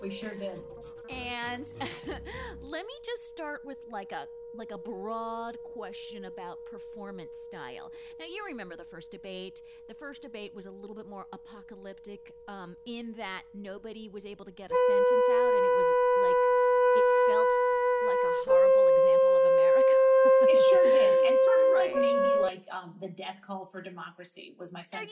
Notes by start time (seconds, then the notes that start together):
0.00 A#4
14.70 B4
18.47 C5
21.92 C#5